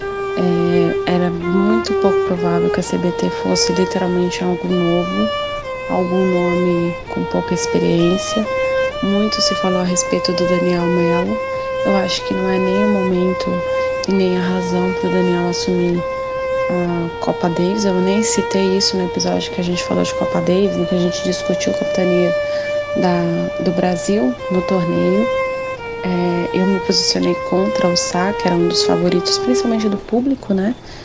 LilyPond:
\new Staff \with { instrumentName = "violin" } { \time 4/4 \tempo 4 = 64 g'4. f'8 g'8 gis'8 ais'4~ | ais'4 d''4 c''4. ais'8~ | ais'8 dis''8 c''8 d''4 c''4 b'8 | c''4 b'4 c''4 ais'4~ |
ais'4 c''4 ais'2~ | ais'4 c''4 d''2~ | d''2 c''4. ais'8~ | ais'4 c''4 ais'8 gis'8 g'4 | }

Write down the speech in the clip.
É, era muito pouco provável que a CBT fosse literalmente algo novo, algum nome com pouca experiência. Muito se falou a respeito do Daniel Melo. Eu acho que não é nem o momento e nem a razão para o Daniel assumir a Copa Davis. Eu nem citei isso no episódio que a gente falou de Copa Davis, em que a gente discutiu a capitania da, do Brasil no torneio. É, eu me posicionei contra o Sá, que era um dos favoritos, principalmente do público, né?